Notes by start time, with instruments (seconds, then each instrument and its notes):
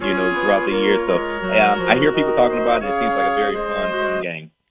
0.00 bassoon C#4, clarinet F4, oboe G#4, flute C#5
0.33 bassoon B3
0.69 bassoon A#3, oboe A#4
1.07 bassoon G#3
1.39 bassoon F#3, clarinet F#4
1.77 bassoon F3
2.12 bassoon D#3, flute D#5
2.49 oboe C5
2.79 bassoon C#3, clarinet G#4, oboe C#5, flute F5
3.51 bassoon G#3, oboe C5, flute D#5
3.88 clarinet F#4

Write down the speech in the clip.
you know throughout the year. So um i hear people talking about it and it seems like a very fun fun game